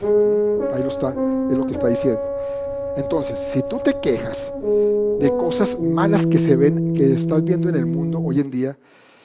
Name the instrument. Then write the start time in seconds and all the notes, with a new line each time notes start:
tuba
0.01 G#3
0.59 C#4
1.15 C4
1.74 C#4
4.61 G#3
5.21 B3
5.77 E3